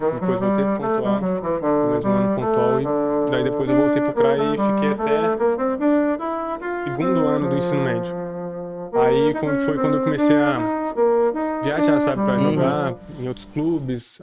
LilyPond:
\new Staff \with { instrumentName = "bassoon" } { \time 4/4 \tempo 4 = 148 e8 fis8 g4 a8 g8 fis8 e8 | d4 g4 a4 d4~ | d4 d'4~ d'16 ais8 a8 g8.~ | g16 a4 ais8 c'8 d'4 e'8.~ |
e'16 f'4 c'4 f4.~ f16~ | f2 ais4 dis'16 cis'8. | c'4 d'4 dis'4 ais4 | dis'4 d'4 g4 f4 | }